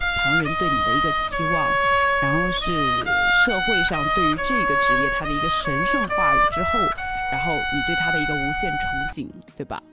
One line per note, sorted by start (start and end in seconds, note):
0.00 0.43 F5
0.44 1.31 D#5
1.31 2.60 C#5
2.60 3.04 D#5
3.05 3.48 F5
3.48 3.91 F#5
3.92 4.36 D#5
4.37 5.23 C#5
5.23 5.63 D#5
5.63 6.07 C#5
6.09 6.51 D5
6.51 6.94 E5
6.97 9.13 F#5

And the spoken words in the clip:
旁人对你的一个期望，然后是社会上对于这个职业它的一个神圣化了之后，然后你对它的一个无限憧憬，对吧？